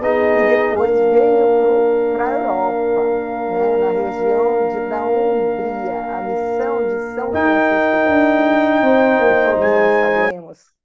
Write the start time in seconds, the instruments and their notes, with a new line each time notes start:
0.00 tuba B3, trombone D#4, horn G#4, trumpet D#5
0.75 tuba A#3, trombone D4, horn A#4, trumpet F5
7.33 trombone D#4, tuba D#4, trumpet G5
8.08 tuba D4
8.81 tuba C4, horn C5
9.18 tuba A#3
9.59 tuba G#3, trumpet G#5